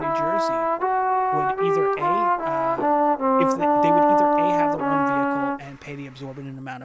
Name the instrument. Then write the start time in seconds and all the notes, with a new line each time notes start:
trombone
0.00 E4
0.80 F#4
1.57 G4
2.00 F4
2.39 E4
2.80 D4
3.18 C4
3.58 D4
4.79 C#4